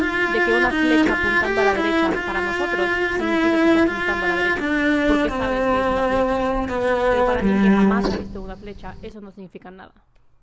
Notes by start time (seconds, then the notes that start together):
0.00 F4
0.70 D#4
1.09 F4
1.44 G4
1.76 E4
2.14 F4
3.19 E4
3.87 F4
4.59 D4
5.28 C4
6.68 B3
7.41 G3